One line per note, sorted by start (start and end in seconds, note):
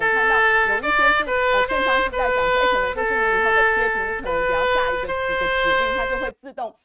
0.00 0.82 A4
0.82 1.24 D5
1.27 1.67 B4
1.67 2.10 C5
2.12 2.95 B4
2.95 4.22 A4
4.24 5.07 B4
5.07 6.31 C5